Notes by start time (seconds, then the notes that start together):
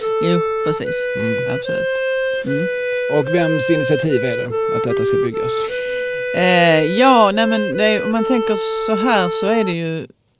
0.00 A4
0.83 B4
1.64 C5
2.45 B4
3.24 C5
4.07 B4
4.49 A4
4.87 G4
5.31 A4
5.69 B4
7.33 C5
7.73 B4
8.14 A4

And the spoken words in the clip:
Jo, precis. Mm. Absolut. Mm. Och vems initiativ är det att detta ska byggas? Eh, ja, nej men är- om man tänker så här så är det ju